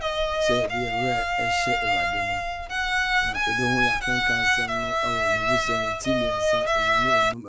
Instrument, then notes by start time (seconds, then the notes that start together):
violin
0.00 D#5
0.69 F5
2.69 F#5
3.34 G#5
4.01 F#5
4.67 E5
6.04 D#5
6.66 E5